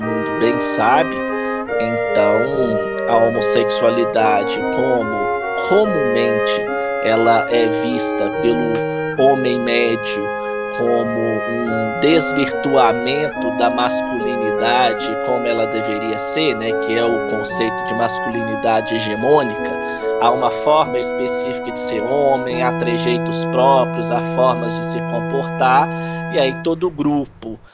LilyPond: <<
  \new Staff \with { instrumentName = "trumpet" } { \time 4/4 \tempo 4 = 72 dis''2 f''4 dis''4~ | dis''4 fis''4 f''4 dis''4 | f''4 g''2 gis''4~ | gis''4 dis''4 f''4 fis''4 |
gis''4. fis''8 f''2 | fis''4 a''4 gis''2 | fis''2. gis''4~ | gis''1 | }
  \new Staff \with { instrumentName = "horn" } { \time 4/4 ais'4 c''4 d''4 dis''8 cis''8 | c''4 ais'4 gis'8 ais'8 c''4 | cis''2. c''4~ | c''2 cis''2 |
dis''4 c''4 cis''2~ | cis''2. gis'4 | cis''4 b'2.~ | b'1 | }
  \new Staff \with { instrumentName = "trombone" } { \time 4/4 g'4. gis'8 ais'2 | gis'4 cis'8 dis'8 f'8 fis'8 gis'4~ | gis'4 ais'8 gis'8 ais'4 gis'4~ | gis'2. ais'4 |
dis'4 gis'2. | cis'4 fis'4 cis'8 dis'8 e'4~ | e'2 dis'4 e'4~ | e'1 | }
  \new Staff \with { instrumentName = "tuba" } { \time 4/4 dis'8 d'8 c'4 ais8 gis8 g4 | gis4 ais8 c'8 cis'4 gis4 | cis'4 dis'4 dis4 gis4~ | gis2 cis'8 c'8 ais4 |
c'4 gis4 cis'2 | a8 gis8 fis4 cis'4. b8 | a4 b2 e4~ | e1 | }
>>